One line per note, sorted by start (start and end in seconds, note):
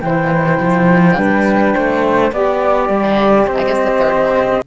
0.00 0.59 E3
0.00 1.15 E4
0.00 1.17 C5
0.00 2.31 G5
0.60 1.16 F3
1.15 1.74 G3
1.15 2.30 D4
1.15 1.74 B4
1.74 2.32 A3
1.74 2.32 C5
2.32 2.89 B3
2.32 4.62 G4
2.32 3.47 D5
2.32 3.49 D5
2.89 3.46 G3
3.47 4.62 C4
3.47 4.62 C5
3.47 4.62 D#5